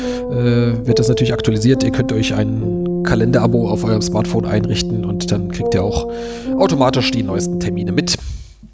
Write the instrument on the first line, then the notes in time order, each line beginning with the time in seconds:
tuba
0.00 B3
0.86 A3
1.73 C4
2.61 F3
5.58 A#3
6.45 C4
7.29 F3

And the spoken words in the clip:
äh, wird das natürlich aktualisiert. Ihr könnt euch ein Kalenderabo auf eurem Smartphone einrichten und dann kriegt ihr auch automatisch die neuesten Termine mit.